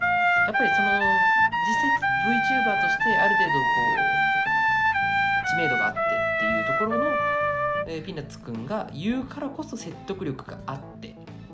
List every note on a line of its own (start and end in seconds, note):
0.00 0.49 F5
0.53 1.00 G5
1.00 1.49 A5
1.51 2.00 A#5
2.01 2.99 G5
2.99 3.47 A5
3.47 3.96 A#5
3.96 4.45 G5
4.45 4.94 A5
4.94 5.43 G5
5.43 5.92 F#5
5.95 6.90 E5
6.90 7.88 D5